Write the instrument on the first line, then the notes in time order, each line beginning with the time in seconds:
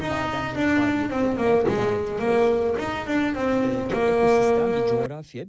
double bass
0.00 D#4
0.55 D4
1.10 C4
1.37 A#3
1.68 G#3
2.19 A#3
2.78 D#4
3.06 D4
3.34 C4
3.93 A#3